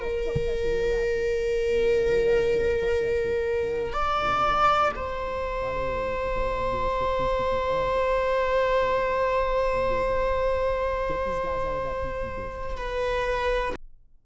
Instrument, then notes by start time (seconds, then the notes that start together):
viola
0.00 A#4
3.93 D5
4.95 C5
12.76 B4